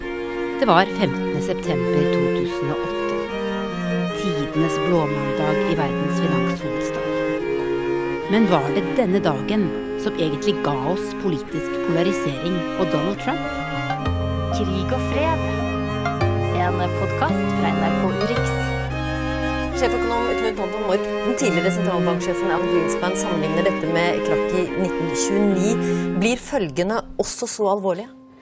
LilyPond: <<
  \new Staff \with { instrumentName = "violin" } { \time 4/4 \tempo 4 = 73 ais'2 c''4 cis''4 | dis''4. cis''8 c''4 cis''4 | c''4 ais'2 gis'4~ | gis'2 cis''4 dis''4 |
f''4 dis''2.~ | dis''4 f''4 fis''4 gis''4 | f''4 dis''4 f''8 dis''8 cis''4 | dis''8 cis''8 c''4 ais'4 gis'4 | }
  \new Staff \with { instrumentName = "violin" } { \time 4/4 f'4 ais'4 a'4 ais'4~ | ais'4 gis'8 g'8 gis'4. g'8 | gis'2 g'4 gis'4~ | gis'1~ |
gis'1 | c''4 cis''2 dis''4 | cis''4 c''2 ais'4~ | ais'4 gis'4 f'2 | }
  \new Staff \with { instrumentName = "viola" } { \time 4/4 cis'2 f'2 | ais4 dis'2 cis'4 | dis'4 f'4 dis'8 cis'8 c'4~ | c'2 f'4 dis'4 |
cis'4 c'2. | gis'2 ais'4 dis'4 | f'8 fis'8 gis'4. fis'8 f'4 | dis'2 cis'4 c'4 | }
  \new Staff \with { instrumentName = "cello" } { \time 4/4 ais4 fis4 f4 ais8 gis8 | g8 f8 dis4 gis8 g8 f4 | dis4 cis4 dis4 gis,4 | gis2 cis'4 c'4 |
cis'4 gis2.~ | gis4 cis'8 c'8 ais4 c'4 | cis'4 gis4 f4 ais8 gis8 | g4 gis4 ais4 f4 | }
>>